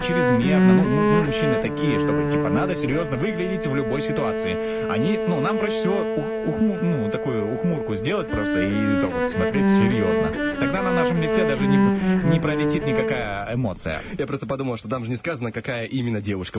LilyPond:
\new Staff \with { instrumentName = "cello" } { \time 4/4 \tempo 4 = 145 b4 fis4 gis4 a4 | d2. a4~ | a1~ | a1~ |
a1 | d'4 cis'4 b8 a8 g4 | a4 d'8 cis'8 b4 a4 | g4 fis8 e8 d4 a4 | }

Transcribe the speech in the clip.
чрезмерно, ну, мы, мужчины такие, чтобы, типа, надо серьезно выглядеть в любой ситуации. Они, ну, нам проще всего ух- ухму- ну, такую ухмурку сделать просто и так вот смотреть серьезно. Тогда на нашем лице даже не, не пролетит никакая эмоция. Я просто подумал, что там же не сказано, какая именно девушка.